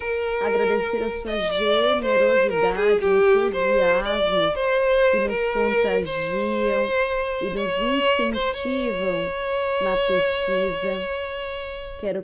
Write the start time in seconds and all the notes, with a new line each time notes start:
0.00 A#4
1.27 D#5
1.51 D5
2.02 C5
2.49 A#4
2.76 G#4
3.01 G4
3.52 C5
4.04 D5
4.55 C5
5.28 A#4
6.05 C5
7.56 C#5
8.33 C5
8.53 C#5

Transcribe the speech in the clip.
Agradecer a sua generosidade, entusiasmo que nos contagiam e nos incentivam na pesquisa. Quero